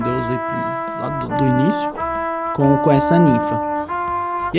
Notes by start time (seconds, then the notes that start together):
0.00 E4
1.29 D4
1.96 E4
2.59 D4
3.88 F4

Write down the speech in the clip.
deus aí lá do, do início, com, com essa ninfa. E